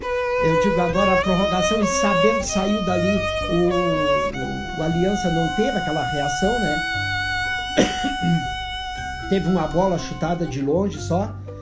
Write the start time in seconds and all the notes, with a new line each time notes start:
0.02 B4
0.93 C#5
1.23 D#5
1.81 C#5
2.48 D#5
3.70 C#5
4.33 F#5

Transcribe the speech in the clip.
Eu digo agora a prorrogação e sabendo saiu dali o, o, o Aliança não teve aquela reação, né? teve uma bola chutada de longe só.